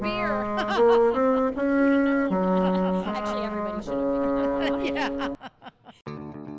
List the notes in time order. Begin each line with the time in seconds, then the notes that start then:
0.00 G#3
0.75 A#3
1.13 C4
1.56 C#4
2.29 F#3
3.04 G#3
3.85 C#3